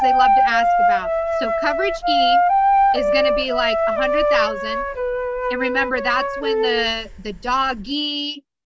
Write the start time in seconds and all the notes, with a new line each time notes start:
0.00 G5
0.50 F5
1.01 E5
2.01 F5
2.49 G5
2.94 D5
3.48 E5
3.96 D5
4.45 C#5
4.95 B4
5.94 C#5
6.41 A4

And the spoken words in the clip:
they love to ask about. So coverage E is going to be like a hundred thousand. And remember, that's when the, the doggy